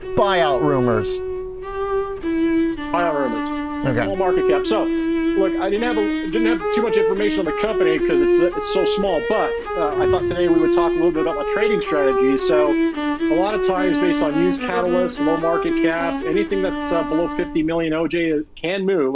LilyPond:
\new Staff \with { instrumentName = "viola" } { \time 4/4 \tempo 4 = 109 fis'2. g'4 | e'4 d'2~ d'8 fis'8~ | fis'8 e'2 dis'4 e'8 | gis'8 a'8 dis'8 gis'8 fis'8 f'4 gis'8~ |
gis'8 ais'4 gis'8 fis'8 f'4.~ | f'16 fis'16 gis'4 g'4 fis'8 e'8 d'8 | e'8 fis'8 d'4 cis'8 b16 ais16 b8 d'8 | g'8 e'8 cis'8 fis'16 e'16 d'2 | }